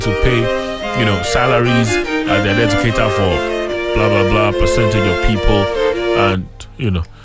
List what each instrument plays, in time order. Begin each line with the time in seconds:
0.00 cello D#4, viola G4, violin A#4 D#5
0.21 cello D4
0.39 cello C4, violin C5
0.63 violin D#5
0.81 cello G#3, viola C5, violin F5
1.22 cello A#3, viola A#4, violin D5
1.43 viola G#4
1.63 cello C4, viola G4, violin D#5 G5
1.85 cello D4, viola F4, violin F5 G#5
2.03 viola D#4, cello D#4, violin A#4 G5
2.24 cello D4, violin C5 F5
2.45 cello C4, viola D4, violin D5 G5
2.67 cello B3, violin F5
2.87 cello C4, viola G4, violin C5 D#5
3.10 cello A#3
3.28 cello A3, viola F4, violin F5
3.49 violin D#5
3.68 cello A#3, violin A#4 D5
4.50 cello A3, violin C5
4.93 violin F5
5.32 cello A#3, violin A#4 D5
5.74 viola D#4, violin A4 C5
5.92 viola F4, violin A#4 D5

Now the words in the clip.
to pay, you know, salaries, uh, they're there to cater for blah, blah, blah, percentage of people. And, you know,